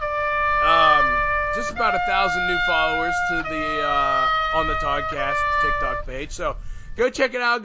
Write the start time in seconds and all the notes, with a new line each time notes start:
0.00 D5
1.75 F5
3.44 D#5
5.16 D5